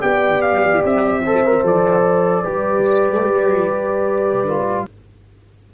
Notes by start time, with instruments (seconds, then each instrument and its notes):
0.00 tuba B3, trombone G4, horn D5, trumpet G5
0.41 trumpet F5
0.84 tuba C4, trumpet E5
1.22 trombone A4, horn C5
1.45 trombone A#4
1.62 tuba F3, trombone A4, trumpet D5
2.42 tuba G3, trombone G4, horn B4
4.47 trombone F4